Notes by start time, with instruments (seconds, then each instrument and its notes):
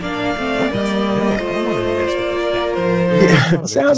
0.00 cello A#3, viola D4, violin D5 F5
0.36 cello A3, viola C4
0.69 cello G3, viola A#3, violin D#5
1.37 cello A3, viola F4, violin C5
2.07 cello A#3, violin D5
2.40 violin A#4
2.73 cello F3, violin C5
3.08 viola D#4, violin A4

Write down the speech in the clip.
And I was like, "What? No, I don't want to mess with the fat girl." Like, no, Yeah, no, sounds